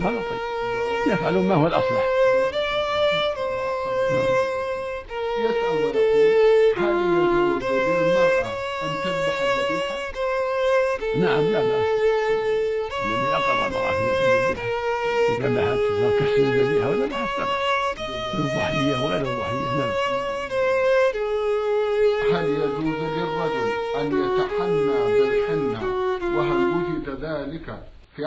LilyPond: \new Staff \with { instrumentName = "violin" } { \time 4/4 \tempo 4 = 71 ais'2 c''4 d''4 | c''2 ais'4 a'4 | f'4 c''4 cis''2 | c''4 a'2~ a'16 cis''8.~ |
cis''16 c''4 ais'4 gis'4.~ gis'16~ | gis'16 cis''4 dis''4. cis''4~ cis''16~ | cis''16 c''8. gis'2 ais'4~ | ais'8 fis'8 gis'4. fis'8 f'4 | }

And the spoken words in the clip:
هذا طيب. يفعلون ما هو الأصلح. بارك الله فيكم وأحسن الله إليكم. يسأل ويقول هل يجوز للمرأة أن تذبح الذبيحة؟ نعم لا بأس. الحمد لله. النبي أقر المرأة في ذبح الذبيحة. طيب. إذا ذبحت كسر الذبيحة وذبحت لا بأس. في الضحية وغير الضحية نعم. نعم نعم. هل يجوز للرجل أن يتحنى بالحنة وهل وجد ذلك؟ في